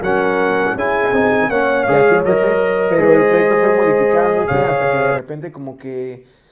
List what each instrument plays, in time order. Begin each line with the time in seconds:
0.00 tuba F#3, trombone C#4, horn A#4, trumpet F#5
0.74 tuba C#4, trombone E4, horn G#4, trumpet G#5
1.12 tuba C4, trombone D#4
1.47 tuba A#3, trombone C#4, horn C#5, trumpet F#5
1.83 tuba G#3, trombone G#4, trumpet F5
2.24 tuba F#3, trombone A#4, trumpet D#5
2.97 tuba G#3, trombone G#4, horn C5
4.46 tuba C#3, horn C#5, trumpet F5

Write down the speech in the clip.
Como streetwear mexicano y eso. Y así empecé, pero el proyecto fue modificándose hasta que de repente como que